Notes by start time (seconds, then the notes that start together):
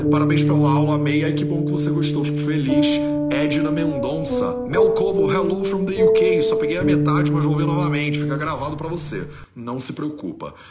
0.00 D3
2.68 D4
3.88 C#4
4.29 B3
4.73 A3
5.12 G3
5.96 A3
6.80 D3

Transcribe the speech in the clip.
Parabéns pela aula, amei. Ai, que bom que você gostou, fico feliz. Edna Mendonça. Melcovo, hello from the UK. Só peguei a metade, mas vou ver novamente. Fica gravado para você. Não se preocupa.